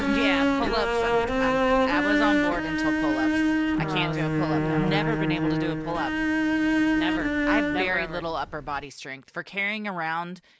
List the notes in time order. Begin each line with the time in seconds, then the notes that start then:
0.00 C#4
0.67 A#3
1.28 C4
1.89 D4
2.55 D#4
3.78 D#3
5.95 D#4
7.20 D4